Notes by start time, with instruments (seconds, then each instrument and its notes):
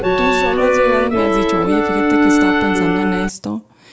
0.00 tuba F#3, clarinet F#4 C#5, oboe A5
0.56 tuba B3, clarinet B4, oboe D5
1.09 tuba C#4, clarinet E4 A4, oboe E5
1.66 tuba D4, clarinet D4, oboe F#5
2.72 tuba F#3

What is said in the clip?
tú solo has llegado y me has dicho, oye, fíjate que estaba pensando en esto.